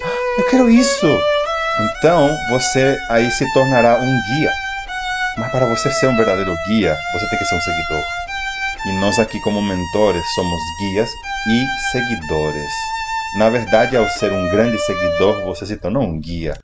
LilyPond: \new Staff \with { instrumentName = "violin" } { \time 4/4 \tempo 4 = 123 b'4. cis''8 d''4 e''4 | fis''2~ fis''8 g''8 a''4 | g''2 fis''4 e''4~ | e''2 f''2~ |
f''4 g''4 a''4 ais''4~ | ais''2. g''4~ | g''4 a''2. | g''8 f''8 dis''4 d''2 | }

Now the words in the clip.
"Ah, Eu quero isso. Então, você aí se tornará um guia. Mas para você ser um verdadeiro guia, você tem que ser um seguidor. E nós aqui como mentores somos guias e seguidores. Na verdade, ao ser um grande seguidor, você se torna um guia.